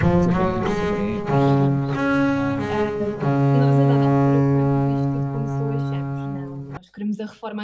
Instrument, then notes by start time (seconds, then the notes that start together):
double bass
0.01 F3
0.32 F#3
0.67 G#3
1.28 C#3
1.94 C#4
2.58 G#3
3.21 C#3